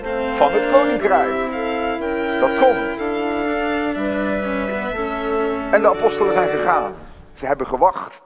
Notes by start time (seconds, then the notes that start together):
0.00 A3 C4 C5 F5
0.50 A#3 D4
0.99 C4 E4 G4 E5
1.51 A4 F5
1.98 C#4 A#4 G5
2.97 D4 A4 F5
3.45 D4
3.94 G3 B4 E5
4.43 C#4
4.71 B3
4.91 A3 C#4 A4
5.92 D3 F#4 D5